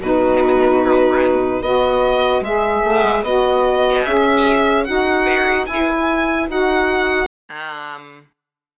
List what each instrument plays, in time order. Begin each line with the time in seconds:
0.00 bassoon B2, saxophone D#4, viola F#4, violin B4
1.60 bassoon B3, saxophone F#4, viola B4, violin D#5
2.40 bassoon G#3, saxophone G#4, violin E5
2.84 bassoon A3
3.02 bassoon G#3
3.22 bassoon B3, saxophone F#4, violin D#5
4.04 bassoon C#4, saxophone G#4, violin E5
4.84 bassoon D#4, saxophone F#4, violin F#5
5.66 bassoon E4, saxophone E4, violin G#5
6.48 bassoon D#4, saxophone F#4, violin F#5